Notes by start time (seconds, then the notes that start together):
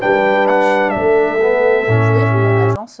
0.00 G3 D4 B4 G5
0.47 F#5
0.89 A3 E5
0.96 A4
1.41 B3
1.87 A2 C#4
2.30 G4